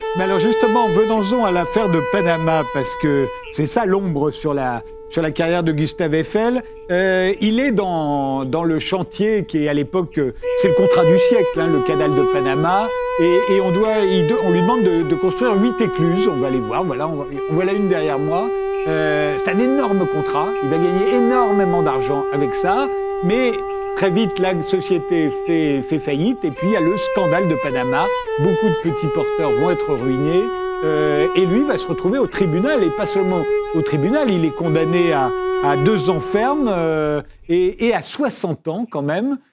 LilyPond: \new Staff \with { instrumentName = "violin" } { \time 4/4 \tempo 4 = 52 a'4 b'2 a'4~ | a'1~ | a'4 b'4 fis'4 b'4 | a'4 fis'2 g'4~ |
g'1~ | g'2. c''4 | b'8 a'8 gis'4 fis'2 | gis'2 fis'2 | }